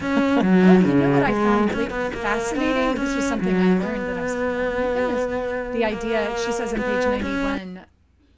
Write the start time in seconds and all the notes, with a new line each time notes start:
0.01 C#4
0.41 F#3
0.84 C#3
1.25 G#3
1.73 C#4
1.90 B3
2.14 A#3
2.55 C4
2.96 C#4
3.40 F#3
3.82 B3
5.91 A#3
6.77 B3
7.21 C#4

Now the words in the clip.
Oh you know what i found really fascinating? This was something i learned that i was like oh my goodness. The idea she says on page 91